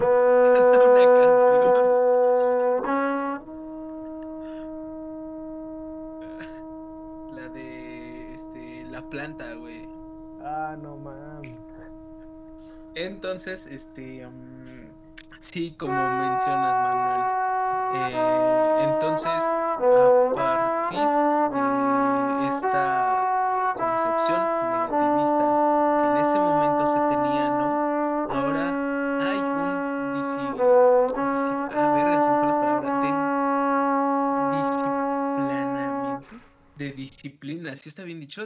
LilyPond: \new Staff \with { instrumentName = "trombone" } { \time 4/4 \tempo 4 = 53 b2~ b8 cis'8 dis'4~ | dis'1~ | dis'1~ | dis'2 fis'2 |
dis'4 e'8 b8 e'8 d'8 cis'4 | fis'4 e'4 d'2~ | d'4 cis'2 b8 cis'8 | d'4 cis'2. | }